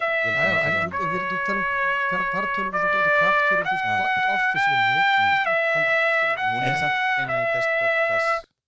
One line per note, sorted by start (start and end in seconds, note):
0.00 0.90 E5
0.91 2.72 C#5
2.72 3.63 D5
3.64 4.55 F#5
4.55 5.45 G5
5.45 6.36 E5
6.36 7.27 F#5
7.27 8.41 E5